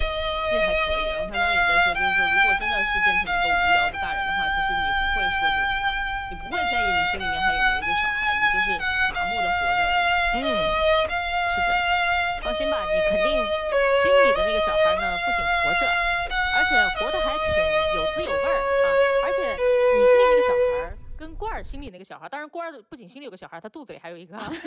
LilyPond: \new Staff \with { instrumentName = "violin" } { \time 4/4 \tempo 4 = 92 dis''2 f''4 g''4 | gis''4 f''4 g''2~ | g''2 f''4 fis''4 | gis''4. fis''8 f''2 |
dis''4 f''2 dis''4~ | dis''4 cis''4 dis''4 f''4~ | f''4 fis''4 dis''2 | cis''2 b'2 | }